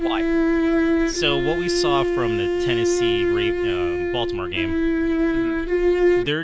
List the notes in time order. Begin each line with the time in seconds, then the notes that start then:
0.00 E4
1.14 F4
4.55 E4
5.67 F4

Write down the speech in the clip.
why? So what we saw from the Tennessee um, Baltimore game, Mhm. they're